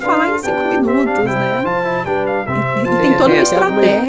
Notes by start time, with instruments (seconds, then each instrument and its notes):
0.00 tuba D4, trombone F4, horn B4, trumpet F5
0.24 horn A4
0.42 tuba B3, trombone D4, horn G4, trumpet G5
0.85 tuba C4, trombone C4, trumpet E5
1.04 trombone D4, trumpet F5
1.22 tuba C3, trombone E4, horn C5, trumpet G5
1.64 tuba F3, trombone F4, trumpet A5
1.84 trombone E4
2.04 tuba G3, trombone D4, horn B4, trumpet G5
2.26 trumpet F5
2.46 tuba C3, trombone C4, horn C5, trumpet E5
2.84 tuba F3, trombone F4, trumpet A5
3.25 tuba B3, horn D5, trumpet G5
3.66 tuba C4, trombone D#4, horn C5
3.87 horn A#4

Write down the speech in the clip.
falar em cinco minutos, né? E, tem, tem, toda tem uma estratégia.